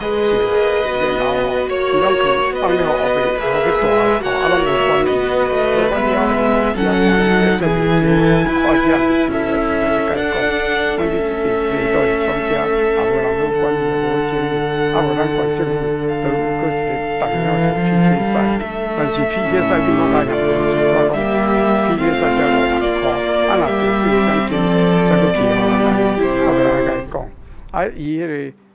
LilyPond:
<<
  \new Staff \with { instrumentName = "violin" } { \time 4/4 \tempo 4 = 71 dis''2 cis''4 dis''4 | e''4 fis''8 e''8 dis''4 e''4 | fis''4 gis''2 e''4 | fis''4 e''2. |
fis''2. f''4~ | f''2 e''2 | d''4 e''4 f''4 d''4 | e''4 d''2 c''4 | }
  \new Staff \with { instrumentName = "violin" } { \time 4/4 b'2 cis''4 b'4~ | b'4 cis''4 b'2 | a'4 gis'8 a'8 b'4 a'4~ | a'1~ |
a'1~ | a'2.~ a'8 g'8 | f'4 g'4 f'2 | g'4 a'4 g'2 | }
  \new Staff \with { instrumentName = "viola" } { \time 4/4 gis'4 fis'2. | gis'4 fis'2 b4 | cis'8 dis'8 e'2. | d'4 cis'2. |
d'1~ | d'2. cis'4 | a4 ais4 c'4 ais4~ | ais8 c'4. b4 e'4 | }
  \new Staff \with { instrumentName = "cello" } { \time 4/4 gis8 ais8 b4 ais4 b4 | ais8 gis8 ais4 b8 a8 gis4 | fis4 e4 e'4 cis'4 | d'4 a2. |
d1~ | d8 e8 f8 g8 a4 a,4 | d4 g4 a4 ais4 | g4 f4 g4 c4 | }
>>